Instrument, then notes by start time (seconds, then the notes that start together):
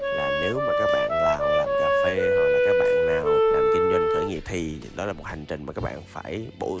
clarinet
0.00 C#5
0.55 D5
1.09 E5
1.37 D5
1.64 C#5
2.15 B4
3.23 A4